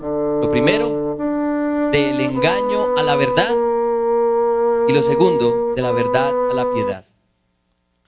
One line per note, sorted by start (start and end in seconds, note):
0.00 1.15 D3
1.17 2.32 D4
2.33 3.47 B3
3.47 5.77 A#3
5.79 6.93 B3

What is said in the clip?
Lo primero, del engaño a la verdad y lo segundo, de la verdad a la piedad.